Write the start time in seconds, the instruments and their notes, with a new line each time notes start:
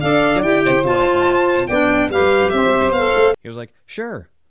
0.00 tuba D4, clarinet A4, saxophone D5, violin F5
0.42 tuba E4, clarinet G4, violin G5
0.63 saxophone C5
0.83 tuba F4, clarinet F4, violin A5
1.66 tuba B3, clarinet D4, saxophone D5, violin G5
2.09 tuba G3, clarinet G4, saxophone B4, violin F5
2.49 tuba C4, violin E5
2.55 saxophone C5
2.90 tuba B3, clarinet A4, violin F5
3.15 tuba A3